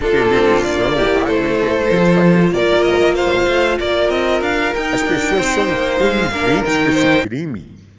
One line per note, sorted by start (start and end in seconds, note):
0.00 0.95 D4
0.00 0.31 D4
0.00 0.95 F4
0.00 0.63 A4
0.31 0.62 C4
0.63 1.26 A#3
0.63 1.26 D5
0.95 1.89 E4
0.95 1.24 G4
1.24 1.89 A3
1.24 2.51 A4
1.24 2.53 C5
1.89 2.51 F3
1.89 4.73 F4
2.51 3.46 A#3
2.51 3.15 A#4
2.51 2.82 D5
2.82 3.14 D#5
3.15 3.78 C5
3.15 3.78 F5
3.47 3.79 A3
3.78 4.09 A#3
3.78 5.36 A#4
3.78 4.10 D5
4.09 4.41 C4
4.09 4.41 D#5
4.41 4.72 D4
4.41 4.74 F5
4.73 6.31 D#4
4.73 5.05 D#4
4.73 5.99 G5
5.05 5.37 D4
5.36 5.68 C4
5.36 6.30 C5
5.68 6.00 A#3
5.99 6.30 G#3
5.99 6.62 F5
6.30 6.62 A#3
6.30 6.64 D4
6.30 6.92 A#4
6.64 7.25 D#3
6.64 7.25 D#4
6.64 7.25 G5
6.92 7.24 C5